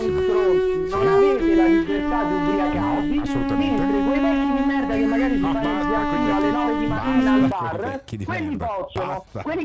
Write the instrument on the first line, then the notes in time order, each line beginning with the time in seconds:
viola
0.00 F#4
0.90 G4
1.40 E4
1.87 D4
3.24 C#4
5.61 D4
7.03 C4